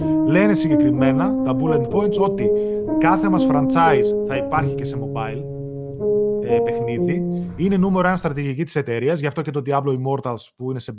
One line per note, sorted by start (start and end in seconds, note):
0.00 0.69 D#4
0.69 0.93 D4
0.96 1.65 C4
1.65 1.89 A#3
1.90 2.14 G#3
2.15 2.38 G3
2.38 2.86 G#3
2.87 3.35 D#4
3.35 3.83 C4
3.83 4.31 G#3
4.31 4.55 C#4
4.56 5.99 C#3
5.99 6.47 G#3
6.48 6.96 A#3
6.96 7.44 F3